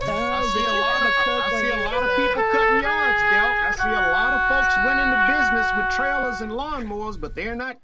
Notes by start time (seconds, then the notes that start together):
0.00 C#5
1.91 B4
2.36 A4
2.83 G#4
3.78 F#4